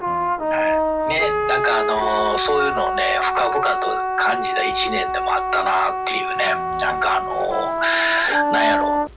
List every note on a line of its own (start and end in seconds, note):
0.00 0.39 F4
0.39 1.18 D#4
1.19 1.98 G#4
2.00 7.50 F#4
7.50 8.29 E4
8.30 9.07 D4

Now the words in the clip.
うん。はいね、なんかあのーそういうのをね、深々と感じた一年でもあったなっていうね、うんなんかあのーなんやろ、